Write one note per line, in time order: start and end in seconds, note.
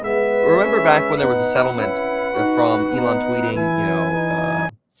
0.00 1.19 G#3
0.00 0.61 B3
0.00 4.69 B4
0.00 1.17 E5
0.61 1.15 C#4
1.15 1.76 B3
1.15 1.74 D#4
1.15 3.52 F#5
1.76 2.35 C#4
1.76 2.33 E4
2.33 2.93 D#4
2.33 2.92 F#4
2.93 3.52 B3
2.93 3.54 D#4
3.52 4.69 E3
3.52 4.12 E4
3.52 4.69 G#5
4.12 4.69 D#4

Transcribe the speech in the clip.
remember back when there was a settlement uh, from Elon tweeting, you know, uh,